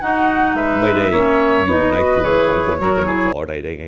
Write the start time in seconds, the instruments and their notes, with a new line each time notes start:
0.00 clarinet D#4, bassoon D#4, oboe F#4, flute F#5
0.54 bassoon G#3, oboe B4, flute E5
1.11 bassoon A#3, clarinet C#4, oboe C#5
1.66 bassoon B3, clarinet D#4, flute D#5
1.93 clarinet F#4, oboe B4
2.22 bassoon E3, clarinet G#4, flute C#5
2.79 bassoon F#3, clarinet F#4, oboe A#4
3.05 clarinet E4, oboe G#4